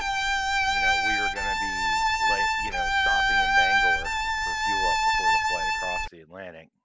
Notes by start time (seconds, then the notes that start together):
0.00 G5
1.35 A5
2.72 G5
4.04 A5